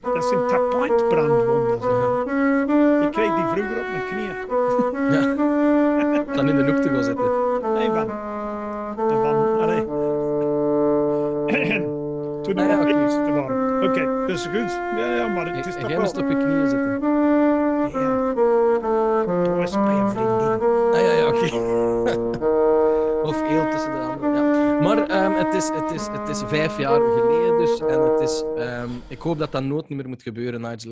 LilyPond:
\new Staff \with { instrumentName = "bassoon" } { \time 4/4 \tempo 4 = 67 b4 ais4 b8 cis'8 d'8 e'8 | fis'4 b8 cis'8 d'4 cis'4 | b8 a8 gis4 a4 d4~ | d2 d'4 c'4 |
f'2 cis'4 d'4 | c'8 ais8 a8 f8 g8 a8 ais4 | ais,4 dis4 dis'4 d'4 | dis'4 gis4 ais4 dis4 | }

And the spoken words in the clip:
Dat zijn tapijtbrandwonden. zeg. Ja. Ik kreeg die vroeger op mijn knieën. Dan in de hoek te gaan zitten. Nee, van. En van, allee. Toen we Ah, ja, op babysitten waren. Oké, dat is goed. Ja, ja, maar het is toch jij wel... moest op je knieën zitten. Ja. Toch eens bij je vriendin. Ah ja, ja, oké. of eelt tussen de handen, ja. Maar ehm, het, is, het, is, het is vijf jaar geleden dus. En het is, ehm, ik hoop dat dat nooit meer moet gebeuren, Nigel.